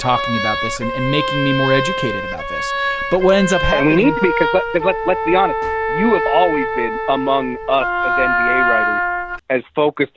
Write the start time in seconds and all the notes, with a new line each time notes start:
0.00 C#5
0.80 C5
2.38 C#5
3.20 C5
4.02 A#4
4.79 A4
7.77 F4